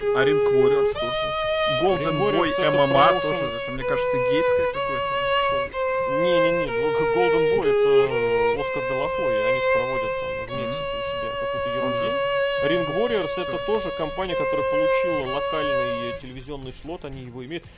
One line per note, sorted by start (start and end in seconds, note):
0.00 0.94 G#4
0.94 1.88 D#5
1.88 3.78 C#5
3.80 4.73 B4
4.73 5.68 C#5
5.72 6.66 C5
6.66 7.61 A#4
7.62 8.09 G#4
8.09 8.56 A#4
8.57 10.47 C5
10.48 14.28 C#5
14.28 15.23 C5
15.25 16.20 C#5